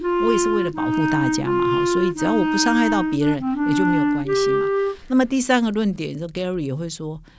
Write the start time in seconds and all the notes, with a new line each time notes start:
0.00 F4
0.73 D#4
1.42 F4
2.14 D#4
3.17 D4
3.38 C4
3.55 D4
4.24 G4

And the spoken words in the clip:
我也是为了保护大家嘛哈。所以只要我不伤害到别人，也就没有关系嘛。那么第三个论点，就 Gary 也会说。